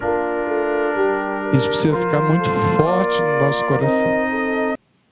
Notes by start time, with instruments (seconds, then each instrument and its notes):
0.00 tuba A#3, trombone D4, horn F4, trumpet A#4
0.47 tuba A3
0.94 tuba G3, horn G4
1.44 horn A#4
1.91 tuba F3, trombone F4, trumpet C5
2.38 horn A4
2.85 tuba A#3, horn A#4, trumpet D5
3.80 tuba C4, trombone D#4, trumpet D#5
4.29 horn A4